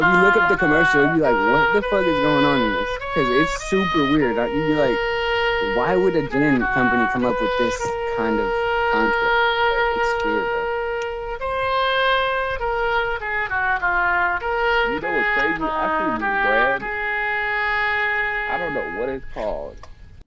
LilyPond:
\new Staff \with { instrumentName = "oboe" } { \time 4/4 \tempo 4 = 100 f'4 fis'4 ais'4 b'4~ | b'4 cis''4 dis''4 ais'4~ | ais'2~ ais'8 gis'8 fis'4 | b'4 ais'2.~ |
ais'2. c''4~ | c''4 ais'4 gis'8 fis'8 f'4 | ais'4 gis'4 dis'4 g'4 | gis'1 | }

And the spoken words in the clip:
If you look up the commercial, you'd be like, "What the fuck is going on in this?" Because it's super weird. You'd be like, "Why would a gin company come up with this kind of concept?" But it's weird, bro. You know what's crazy? I see this Brad. I don't know what it's called,